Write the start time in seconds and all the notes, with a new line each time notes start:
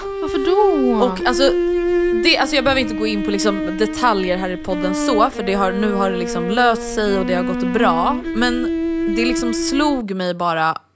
0.00 G4
1.18 F4
2.33 D#4
4.70 D4
5.34 A#3
7.05 B3
8.24 E4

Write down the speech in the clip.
Varför då? Och alltså, det, alltså jag behöver inte gå in på liksom detaljer här i podden så, för det har, nu har det liksom löst sig och det har gått bra. Men det liksom slog mig bara